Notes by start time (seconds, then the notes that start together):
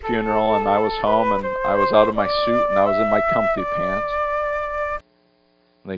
0.03 A4
1.05 B4
1.42 C5
2.15 D5
2.85 E5
3.56 D5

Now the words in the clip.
funeral and I was home and I was out of my suit and I was in my comfy pants. They